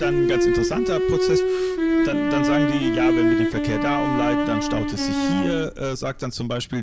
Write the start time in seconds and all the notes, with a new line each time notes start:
0.00 F4
0.72 F#4
1.77 E4
2.11 D4
2.81 E4
3.54 D4
4.96 C#4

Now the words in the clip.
dann ein ganz interessanter Prozess. Dann, dann sagen die, ja, wenn wir den Verkehr da umleiten, dann staut es sich hier, äh, sagt dann zum Beispiel